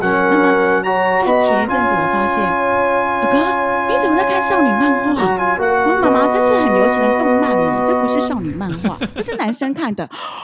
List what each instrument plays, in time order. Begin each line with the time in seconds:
0.00 tuba F#3, trombone C#4, horn A#4, trumpet F#5
0.83 trombone F#4, horn C#5, trumpet A#5
1.25 tuba B3, horn D#5, trumpet B5
1.46 trumpet A#5
1.67 tuba C#4, trombone F4, horn C#5, trumpet G#5
5.16 tuba F#3, trombone F#4, trumpet A#5
5.38 trombone F4, trumpet G#5
5.58 tuba A#3, trombone F#4, trumpet F#5
6.01 tuba B3, horn B4, trumpet D#5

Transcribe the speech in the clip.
那么在前一阵子，我发现哥哥，你怎么在看少女漫画？我说妈妈，这是很流行的动漫呢，这不是少女漫画，这是男生看的。